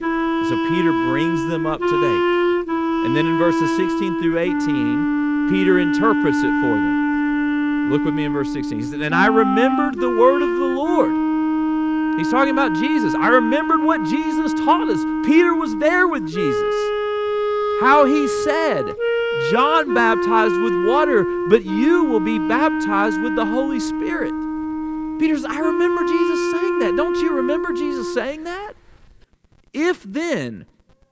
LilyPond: \new Staff \with { instrumentName = "clarinet" } { \time 4/4 \tempo 4 = 68 e'2 f'4 e'4~ | e'4 d'2.~ | d'2~ d'16 c'4 f'8.~ | f'16 dis'2.~ dis'8.~ |
dis'2~ dis'8 gis'4.~ | gis'4. ais'4 f'4.~ | f'8 dis'2.~ dis'8~ | dis'4 f'2. | }